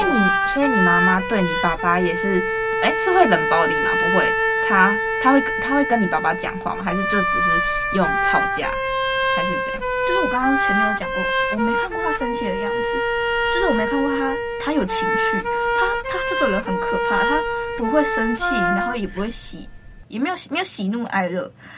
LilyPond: \new Staff \with { instrumentName = "oboe" } { \time 4/4 \tempo 4 = 101 g'4 a'4 b'4 a'4~ | a'1~ | a'2.~ a'8 d''8~ | d''4. g'4 c''4.~ |
c''8 b'4 g'4 c''4 ais'8 | a'8 ais'2.~ ais'8~ | ais'4 a'4 ais'4 c''4 | ais'2 a'4 f'4 | }